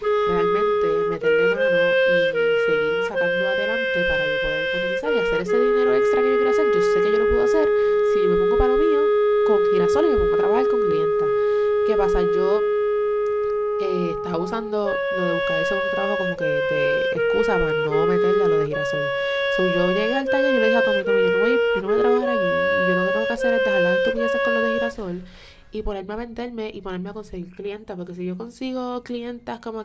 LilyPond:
\new Staff \with { instrumentName = "clarinet" } { \time 4/4 \tempo 4 = 77 gis'4. ais'8 c''4 ais'4 | c''2~ c''8 ais'8 gis'4~ | gis'1~ | gis'1~ |
gis'2. cis''4~ | cis''4 c''4 ais'4 gis'4 | cis''2 c''4 ais'4 | gis'8 cis''4. c''4 cis''4 | }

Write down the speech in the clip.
realmente meterle mano y seguir sacando adelante para yo poder monetizar y hacer ese dinero extra que yo quiero hacer. Yo sé que yo lo puedo hacer si yo me pongo para lo mío con girasol y me pongo a trabajar con clientas. ¿Qué pasa? Yo eh, estaba usando lo de buscar el segundo trabajo como que de excusa para no meterle a lo de girasol. So, yo llegué al taller y yo le dije a Tommy, Tommy, yo no voy, yo no voy a trabajar allí y yo lo que tengo que hacer es dejar las estupideces con lo de girasol y ponerme a venderme y ponerme a conseguir clientas, porque si yo consigo clientas como